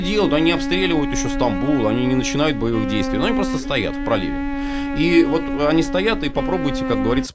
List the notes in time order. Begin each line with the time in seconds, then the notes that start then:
0.00 C#4
2.71 C4
3.62 C#4
6.34 C4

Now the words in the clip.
делают, они обстреливают еще Стамбул, они не начинают боевых действий, но они просто стоят в проливе. И вот они стоят, и попробуйте, как говорится,